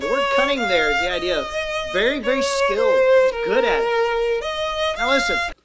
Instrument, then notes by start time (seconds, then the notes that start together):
violin
0.00 C#5
0.57 F5
1.10 D#5
2.23 C#5
2.76 C5
3.31 A#4
4.41 D#5
4.95 F5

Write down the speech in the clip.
The word cunning there is the idea of very, very skilled. He was good at it. Now listen,